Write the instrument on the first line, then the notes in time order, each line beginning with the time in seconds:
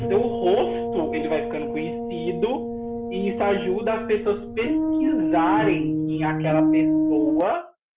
tuba
0.00 A#3
4.65 D#4
5.58 D#3
6.48 D#4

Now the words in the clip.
seu rosto ele vai ficando conhecido e isso ajuda as pessoas pesquisarem quem é aquela pessoa